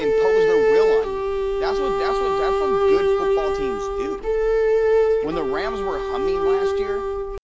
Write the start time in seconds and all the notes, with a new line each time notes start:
0.00 A4
1.03 G4
4.23 A4
5.30 G4